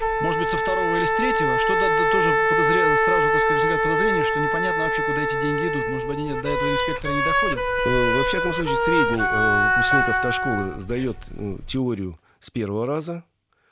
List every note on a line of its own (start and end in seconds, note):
0.00 6.44 A4
6.44 6.98 B4
7.03 7.56 C#5
7.56 8.64 B4
8.65 9.17 A#4
9.17 10.79 F#4